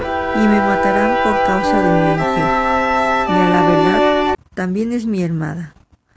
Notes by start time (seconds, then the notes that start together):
0.00 E4 G4 B4 G5
1.62 D4
2.17 C4 E5 A5
3.26 D4 F#4 D5